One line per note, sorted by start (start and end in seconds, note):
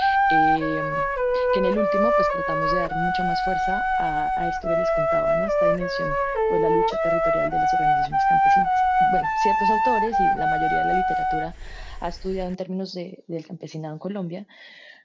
0.00 0.58 G5
0.59 1.16 C#5
1.16 1.74 B4
1.75 2.29 D5
2.29 2.87 C#5
2.88 4.61 F#5
4.62 5.47 E5
5.47 5.76 D5
5.79 6.35 C#5
6.35 6.91 A4
6.91 7.48 E5
7.49 8.07 F#5
8.11 8.64 G5
8.64 9.21 F#5
9.22 10.08 A5
10.11 10.36 G5
10.36 11.51 F#5